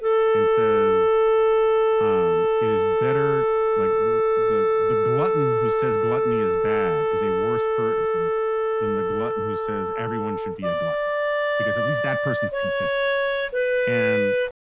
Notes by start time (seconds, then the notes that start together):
0.00 A4
10.61 D5
12.51 C#5
13.52 B4